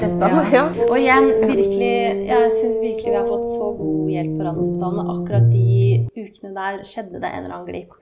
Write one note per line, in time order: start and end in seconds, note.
0.00 0.74 F3
0.76 1.13 A#3
1.13 1.51 A3
1.52 2.28 G3
2.28 3.04 A3
3.04 3.78 A#3
3.78 4.54 D#3
4.56 5.31 F3
5.31 6.07 A#2